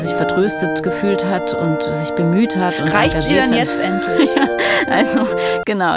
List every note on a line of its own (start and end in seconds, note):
0.00 0.42 F3
0.00 0.42 D4
0.00 0.40 G#4
0.00 0.42 F5
0.42 0.82 D#3
0.42 0.82 D#4
0.42 4.05 A#4
0.42 0.82 G5
0.82 2.42 A#3
0.82 2.43 D4
0.82 2.43 F5
2.42 2.82 D#4
2.42 3.64 D#4
2.42 3.64 G5
2.82 3.22 D#3
3.26 3.66 D#4
3.65 4.06 D4
3.65 4.86 F4
3.65 4.25 F5
4.05 4.45 A3
4.05 4.45 C5
4.25 5.26 G5
4.45 4.85 A#3
4.45 4.85 D5
4.85 5.27 C4
4.85 5.24 E4
4.85 5.63 C5
5.24 5.63 F3
5.24 5.63 A4
5.24 5.63 F5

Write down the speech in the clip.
sich vertröstet gefühlt hat und sich bemüht hat und Reicht engagiert ihr dann hat. jetzt endlich? ja, also genau,